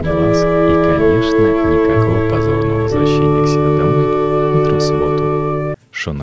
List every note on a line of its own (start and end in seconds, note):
0.00 0.95 E3
0.00 2.88 E4
0.00 0.97 G#4
0.00 0.99 D5
0.97 1.93 A3
0.97 5.73 A4
0.97 2.89 C#5
1.94 2.89 A2
2.89 5.74 D3
2.89 5.74 F#4
2.89 5.74 D5